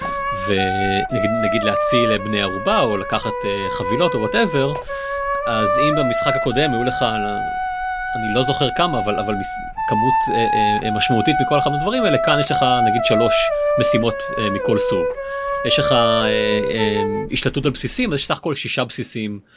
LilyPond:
\new Staff \with { instrumentName = "flute" } { \time 4/4 \tempo 4 = 111 cis''4 fis''4 e''4 d''4 | cis''2 b'2~ | b'4 cis''4 d''4 e''4 | fis''1~ |
fis''2 a''4 gis''4 | fis''2 e''4 fis''4 | e''4 d''4 cis''4 b'4 | cis''4 d''4 b'4 a'4 | }